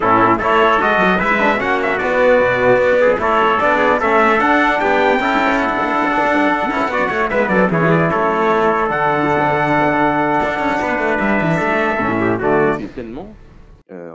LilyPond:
<<
  \new Staff \with { instrumentName = "trumpet" } { \time 4/4 \tempo 4 = 150 a'4 cis''4 dis''4 e''4 | fis''8 e''8 d''2. | cis''4 d''4 e''4 fis''4 | g''2 fis''2~ |
fis''2~ fis''16 e''8 d''8 cis''8 d''16~ | d''16 cis''2 fis''4.~ fis''16~ | fis''1 | e''2. d''4 | }
  \new Staff \with { instrumentName = "trumpet" } { \time 4/4 e'4 a'2 b'4 | fis'2.~ fis'8 gis'8 | a'4. gis'8 a'2 | g'4 a'2.~ |
a'4~ a'16 d''8 cis''8 b'8 a'8 gis'8.~ | gis'16 a'2.~ a'8.~ | a'2. b'4~ | b'4 a'4. g'8 fis'4 | }
  \new Staff \with { instrumentName = "trombone" } { \time 4/4 cis'4 e'4 fis'4 e'8 d'8 | cis'4 b2. | e'4 d'4 cis'4 d'4~ | d'4 e'2~ e'16 d'8.~ |
d'8. e'8 fis'4 b4 e'8.~ | e'2~ e'16 d'4.~ d'16~ | d'1~ | d'2 cis'4 a4 | }
  \new Staff \with { instrumentName = "cello" } { \time 4/4 a,4 a4 gis8 fis8 gis4 | ais4 b4 b,4 b4 | a4 b4 a4 d'4 | b4 cis'4~ cis'16 d'4.~ d'16~ |
d'8. cis'8 b8 a8 gis8 fis8 e8.~ | e16 a2 d4.~ d16~ | d2 d'8 cis'8 b8 a8 | g8 e8 a4 a,4 d4 | }
>>